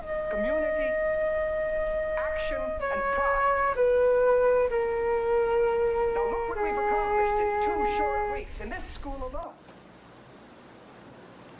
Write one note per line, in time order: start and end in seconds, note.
0.00 2.80 D#5
2.80 3.74 C#5
3.75 4.69 B4
4.70 6.55 A#4
6.55 8.42 G#4